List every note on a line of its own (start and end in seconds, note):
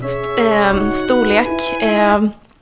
0.00 0.72 C#4
0.00 0.69 G#4
0.00 1.07 C#5
0.00 0.72 E5
0.69 1.43 D#4
0.69 1.41 F#4
0.69 1.44 F#5
1.10 1.81 B4
1.44 1.82 E4
1.44 2.14 E4
1.44 2.14 G#5
1.82 2.14 D#4
1.82 2.14 E5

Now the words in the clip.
St- ehm, storlek ehm,